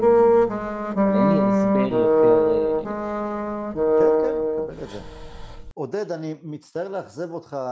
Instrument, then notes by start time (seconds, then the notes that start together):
bassoon
0.00 A#3
0.48 G#3
0.95 G3
1.89 D#3
2.83 G#3
3.74 D#3